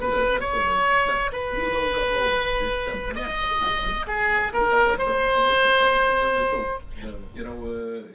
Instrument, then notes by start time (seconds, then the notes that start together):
oboe
0.00 B4
0.40 C#5
1.32 B4
3.15 D#5
4.07 G#4
4.53 A#4
4.98 C5